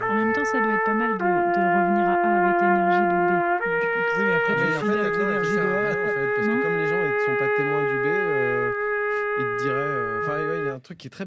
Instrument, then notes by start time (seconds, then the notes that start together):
trumpet
0.00 A4
1.20 F4
3.60 A#4
4.80 G#4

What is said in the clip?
hein. En même temps, ça doit être pas mal de, de revenir à A avec l'énergie de B, moi je pense. Oui, mais après Ah, tu mais en finis fait, avec l'énergie de A. rien, en fait, parce Non que comme les gens ne sont pas témoins du B, euh, ils te diraient. euh, Enfin, ouais, il y a un truc qui est très.